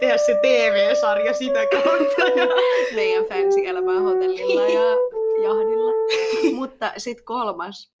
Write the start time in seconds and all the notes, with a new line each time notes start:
0.00 D5
1.45 C#5
2.17 B4
2.93 A4
3.33 G4
3.65 F#4
4.38 B4
5.12 A4